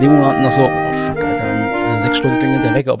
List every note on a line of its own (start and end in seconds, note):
0.00 1.12 D#3
0.00 0.87 A#3
0.00 1.15 G4
0.00 1.14 D#5
0.87 1.16 C4
1.14 1.42 A#3
1.14 1.39 D4
1.14 2.80 A#4
1.14 2.22 F5
1.39 1.70 C4
1.39 1.68 D#4
1.70 1.99 D4
1.70 1.96 F4
1.96 2.25 A#3
1.96 2.24 D4
2.22 2.51 D#4
2.22 2.80 D#4
2.22 2.78 G5
2.51 2.79 D4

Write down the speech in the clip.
dem Moment noch so, oh fuck, Alter, in äh, sechs Stunden klingelt der Wecker, ob